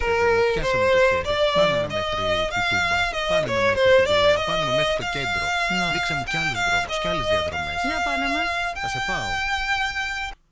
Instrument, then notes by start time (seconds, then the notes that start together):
violin
0.00 A#4
0.61 C5
1.24 D5
1.89 D#5
2.51 F5
3.12 D#5
3.47 C#5
3.75 C5
4.05 D5
4.36 D#5
5.01 F5
6.27 G5
6.55 F5
6.88 D#5
7.51 F5
8.75 G5